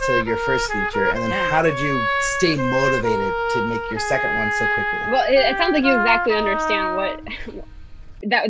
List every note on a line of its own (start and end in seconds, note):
0.00 0.23 C5
0.26 0.68 A#4
0.68 0.92 G#4
0.93 1.14 A#4
1.14 1.60 C5
1.63 2.56 C#5
2.57 3.03 C5
3.03 3.95 A#4
3.95 5.34 G#4
5.34 5.81 G4
5.83 6.28 F4
6.28 7.21 D#4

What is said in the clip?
to your first feature and then Yeah. how did you stay motivated to make your second one so quickly well it, it sounds like you exactly understand what that